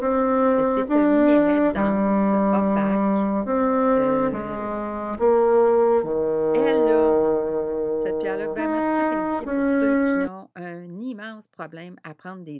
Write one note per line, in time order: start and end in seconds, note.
0.00 0.86 C4
0.88 1.74 D4
1.74 3.45 G3
3.45 4.31 C4
4.32 5.17 G#3
5.19 6.03 A#3
6.03 8.56 D#3
8.56 9.42 D#4
9.45 10.27 C#4